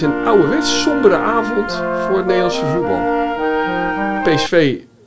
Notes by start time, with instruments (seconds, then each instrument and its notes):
0.00 bassoon A#2, clarinet D4, oboe F4, flute A#4
1.68 bassoon F3, clarinet A3, flute C5
2.24 clarinet A#3, bassoon A#3, flute D5
2.51 clarinet C4, flute D#5
2.79 clarinet D4, oboe A#4, flute F5
3.35 bassoon D#3, clarinet D#4, flute G5
3.65 bassoon F3
3.95 bassoon G3
4.20 bassoon D#3, oboe C5